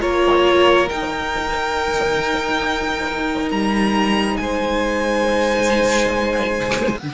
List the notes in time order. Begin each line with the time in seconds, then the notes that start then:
0.00 A#3 F4 A#4 C#5
0.88 D#4 G5
3.51 G3 A#5
4.36 G#3 C5 G#5